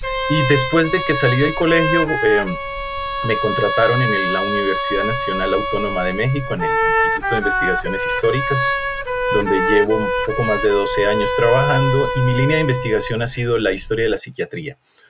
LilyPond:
\new Staff \with { instrumentName = "oboe" } { \time 4/4 \tempo 4 = 146 c''2 cis''2 | c''4 gis'4 cis''2~ | cis''1~ | cis''1 |
a'4. g'8 fis'4 b'4 | cis''2 b'4 a'4 | b'4 cis''4 b'2~ | b'1 | }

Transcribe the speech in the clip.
Y después de que salí del colegio, em, me contrataron en la Universidad Nacional Autónoma de México, en el Instituto de Investigaciones Históricas, donde llevo un poco más de 12 años trabajando y mi línea de investigación ha sido la historia de la psiquiatría